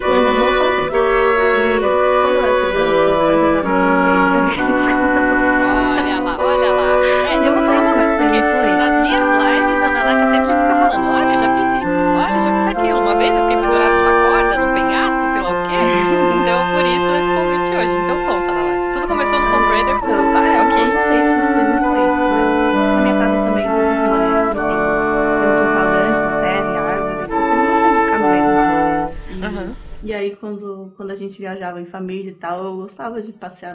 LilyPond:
<<
  \new Staff \with { instrumentName = "flute" } { \time 4/4 \tempo 4 = 66 d''4 e''4 d''8 cis''8 d''4 | cis''4 b'2 d''4 | e''4 fis''4 g''4 e''8 f''8 | g''4 a''4 f''4 g''4~ |
g''4 a''2.~ | a''4 b''4 a''4 fis''4~ | fis''4 e''2 d''4~ | d''2 a''4 fis''4 | }
  \new Staff \with { instrumentName = "oboe" } { \time 4/4 b'4 cis''4 b'2 | ais'4 fis'2 b'4~ | b'8 a'4. g'2 | c''2. d''4 |
c''1~ | c''4 d''4 a'2 | b'2 a'8 e'8 fis'4~ | fis'2 a'2 | }
  \new Staff \with { instrumentName = "clarinet" } { \time 4/4 fis'4 g'8 fis'4. g'8 e'8 | cis'4 d'2 fis'4 | e'4 d'2 c'8 d'8 | e'4 d'8 e'8 f'2 |
e'4 f'2.~ | f'2 e'4 d'4~ | d'2 cis'4 a4~ | a2 e'4 d'4 | }
  \new Staff \with { instrumentName = "bassoon" } { \time 4/4 b4 ais4 b4 e4 | fis4 b,2 b4 | cis'4 d'4 b4 c'4 | c4 f8 g8 a4 ais4 |
c'4 f2. | f'4 gis4 cis'4 d'8 cis'8 | b8 a8 g4 a4 d4~ | d2 cis4 d8 e8 | }
>>